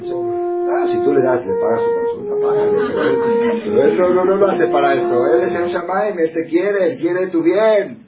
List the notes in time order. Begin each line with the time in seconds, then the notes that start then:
0.00 F4
1.45 A#4
2.17 G#4
2.89 A#4
3.61 G#4
3.99 F#4
4.38 F4